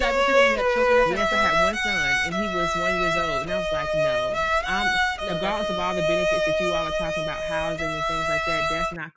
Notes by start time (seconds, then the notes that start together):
0.00 C#5
0.56 B4
1.16 E5
1.73 F#5
2.31 E5
3.47 D#5
4.34 E5
4.63 F#5
5.18 D#5
7.77 E5